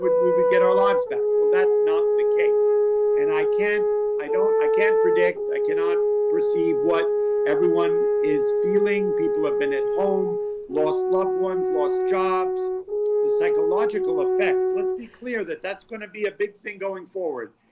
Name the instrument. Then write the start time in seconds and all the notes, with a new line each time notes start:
horn
0.00 B4
1.06 G#4
4.26 A4
5.35 G#4
10.69 F#4
12.87 G#4
13.93 F#4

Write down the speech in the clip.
would we would get our lives back. Well, that's not the case. And I can't I don't I can't predict, I cannot perceive what everyone is feeling. People have been at home, lost loved ones, lost jobs, the psychological effects. Let's be clear that that's going to be a big thing going forward.